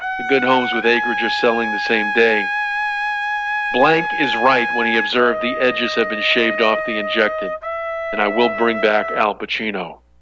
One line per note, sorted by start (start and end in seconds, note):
0.00 0.82 F#5
0.82 5.14 G#5
5.14 7.61 D#5
7.62 9.23 E5